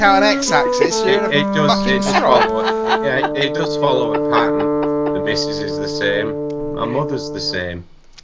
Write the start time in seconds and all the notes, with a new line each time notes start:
0.00 C#4
0.45 B3
0.89 A3
1.32 G3
2.23 A3
3.11 D3